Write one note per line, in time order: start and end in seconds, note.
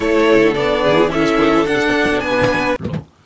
0.00 0.55 A3
0.00 0.54 E4
0.00 0.83 A4
0.00 0.53 C#5
0.54 1.09 B3
0.54 1.08 D4
0.54 1.09 D5
0.83 1.10 G#4
1.08 1.64 C#4
1.08 1.63 E4
1.08 2.23 A4
1.08 1.66 E5
1.66 2.76 D4
1.66 2.22 D4
1.66 2.19 F#5
2.19 2.76 B3
2.19 2.76 B4
2.19 2.75 G#5